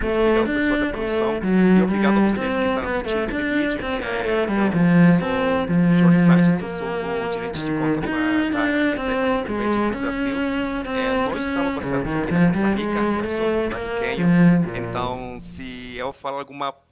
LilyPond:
\new Staff \with { instrumentName = "cello" } { \time 4/4 \tempo 4 = 127 a4 d'4 a4 fis4 | g4 c'4 b8 a8 d'4 | c'8 ais8 a8 g8 f4 c'4 | f2 ais2 |
dis4 dis'4 d'4 c'4 | gis4 cis'2 c'4 | cis'4 cis8 dis8 f8 g8 gis4 | a4 ais4 f4 ais,4 | }